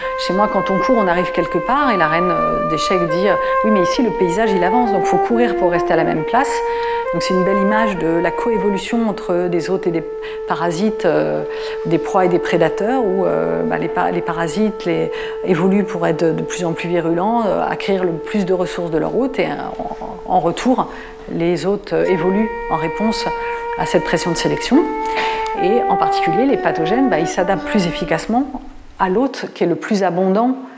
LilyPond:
\new Staff \with { instrumentName = "flute" } { \time 4/4 \tempo 4 = 68 c''2 d''4. c''8~ | c''8 ais'8 a'8 g'8 f'4 ais'4 | c''4 ais'4 a'2~ | a'1~ |
a'1~ | a'1~ | a'4 ais'2. | a'4 g'4 fis'4 d'4 | }